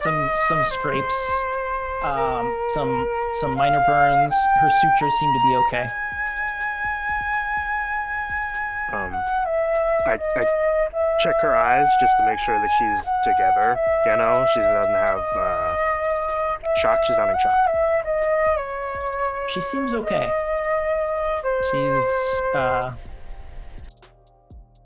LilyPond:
\new Staff \with { instrumentName = "flute" } { \time 4/4 \tempo 4 = 84 dis''4 c''2 ais'4~ | ais'4 f''4 g''4 ais''4 | gis''1~ | gis''8. fis''8 e''4 dis''4 e''8.~ |
e''16 fis''4 gis''4 fis''4 e''8.~ | e''4~ e''16 dis''2 e''8.~ | e''16 fis''8 e''8 dis''8. cis''2 | dis''2 c''2 | }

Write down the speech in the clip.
some some scrapes, um, some some minor burns. Her sutures seem to be okay. Um, I I check her eyes just to make sure that she's together. You know, she doesn't have uh shock. She's not in shock. She seems okay. She's uh